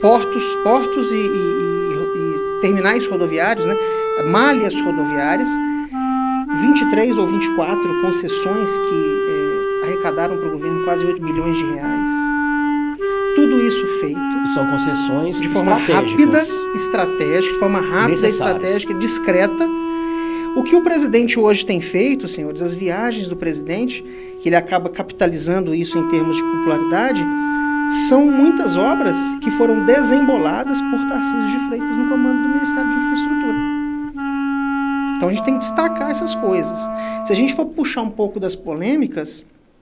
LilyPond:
\new Staff \with { instrumentName = "clarinet" } { \time 4/4 \tempo 4 = 51 g'2. a'4 | d'4 c'8 d'8 e'8 f'8 g'4~ | g'4 fis'8 e'8 d'4 g'4 | cis'4 d'8 e'8 fis'2 |
e'2 fis'2~ | fis'2 e'4 d'4 | cis'4 d'4 cis'4 d'4~ | d'4 cis'4 a2 | }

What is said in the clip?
portos, portos e, e- e- e terminais rodoviários, né? malhas rodoviárias, 23 ou 24 concessões que eh, arrecadaram para o governo quase 8 bilhões de reais. Tudo isso feito E são concessões de forma rápida, estratégica, de forma rápida, estratégica, discreta. O que o presidente hoje tem feito, senhores, as viagens do presidente, que ele acaba capitalizando isso em termos de popularidade, são muitas obras que foram desemboladas por Tarcísio de Freitas no comando do Ministério de Infraestrutura. Então a gente tem que destacar essas coisas. Se a gente for puxar um pouco das polêmicas,